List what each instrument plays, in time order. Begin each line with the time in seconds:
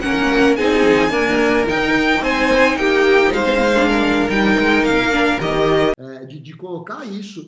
0.00 cello A#3, viola C#4, violin A#4 F#5
0.55 cello C4, viola D#4, violin G#4 G#5
1.10 viola A#3, cello D4, violin A#4
1.67 viola D#4, cello D#4, violin G5
2.21 cello C4, violin C5 G#5
2.76 cello A#3, violin G4 G5
3.31 cello G#3, violin C5 F5
3.74 viola D4
3.87 violin A#4
4.29 cello G3, viola D#4, violin G5
4.58 cello G#3
4.82 cello A#3, violin F5
5.11 viola D4
5.41 cello D#3, viola G4, violin D#5